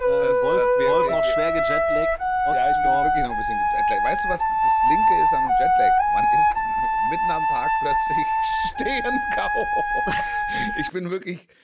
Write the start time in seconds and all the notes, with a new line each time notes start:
0.00 B4
1.07 E5
2.18 F#5
3.28 G#5
4.38 A5
5.47 F#5
5.99 G#5
6.54 A5
8.74 G#5